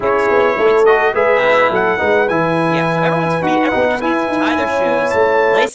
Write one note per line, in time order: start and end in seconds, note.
0.00 0.29 C#4
0.00 0.84 E4
0.00 0.56 G#4
0.00 0.85 C#5
0.29 0.58 B3
0.57 1.14 A3
0.57 1.14 A4
0.85 1.14 F#4
0.85 1.13 D#5
1.14 1.70 G#3
1.14 1.43 G#4
1.14 1.70 B4
1.14 1.71 E5
1.43 1.98 E4
1.70 1.98 F#3
1.70 1.97 A4
1.70 2.28 F#5
1.97 2.29 G#3
1.97 2.26 D#4
1.97 4.55 B4
2.28 3.42 E3
2.28 3.42 E4
2.28 3.42 G#5
3.42 3.70 D#4
3.42 3.70 F#4
3.42 4.00 F#5
3.70 4.02 B3
3.70 3.99 D#4
3.99 5.69 E4
3.99 4.28 E4
3.99 5.10 G#5
4.28 4.57 D#4
4.56 4.84 C#4
4.56 5.69 C#5
4.84 5.13 B3
5.10 5.69 A3
5.10 5.67 A5